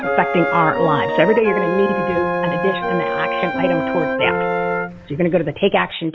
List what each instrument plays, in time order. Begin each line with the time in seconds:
0.00 tuba C#4, trombone G#4, horn C#5, trumpet F5
0.72 tuba A#3, trombone C#4, trumpet A#5
1.07 trombone D#4
1.42 tuba G#3, trombone F4, horn C5, trumpet G#5
1.74 tuba G3
2.15 tuba F3
2.81 tuba A#3, horn C#5, trumpet G5
3.52 tuba C4, trombone E4, horn C5
4.18 tuba F3, trombone A4, trumpet F5